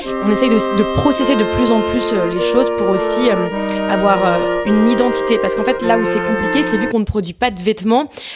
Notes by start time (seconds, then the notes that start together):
0.00 C4 G4 C5 D#5
1.16 A3 F4
2.33 A#3 A#4 D5
2.93 A3
3.49 G3 D#4 D#5
4.03 F3 F4 D5
4.63 D#3 G4 C5
5.79 F3 F4 A4
6.37 D#4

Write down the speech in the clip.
on essaye de, de processer de plus en plus les choses pour aussi avoir une identité. Parce qu'en fait, là où c'est compliqué, c'est vu qu'on ne produit pas de vêtements,